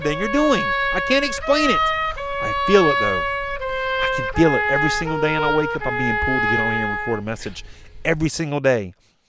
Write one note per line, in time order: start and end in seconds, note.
0.00 1.41 C#5
1.41 2.14 D#5
2.16 3.59 C#5
3.59 4.32 C5
4.34 5.05 G#4
5.05 5.77 A#4
5.80 7.24 G#4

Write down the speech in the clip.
than you're doing. I can't explain it. I feel it though. I can feel it every single day, and I wake up. I'm being pulled to get on here and record a message every single day,